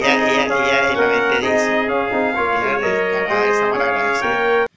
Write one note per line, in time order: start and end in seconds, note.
0.00 0.47 C4
0.00 0.48 D#4
0.00 0.97 G#4
0.00 0.47 D#5
0.47 0.93 C#4
0.47 1.41 C#4
0.47 0.95 F5
0.94 1.41 A#3
0.94 1.41 A#4
0.94 1.41 F#5
1.41 1.87 C4
1.41 1.87 D#4
1.41 2.34 G#4
1.41 1.88 D#5
1.87 2.11 C#4
1.87 2.10 C#4
1.87 2.81 F5
2.10 2.35 C4
2.10 2.33 D#4
2.34 2.60 A#3
2.34 2.81 F4
2.34 3.27 C#5
2.60 2.83 G#3
2.81 3.29 F#3
2.81 3.28 A#4
2.81 3.75 D#5
3.29 3.73 G#3
3.29 4.21 G#4
3.29 3.72 C5
3.72 4.20 C#4
3.72 4.65 C#5
3.72 4.21 F5
4.21 4.66 A#3
4.21 4.66 A#4
4.21 4.66 G5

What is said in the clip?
ella, ella, ella en la mente dice, mira, descarada esa malagradecida,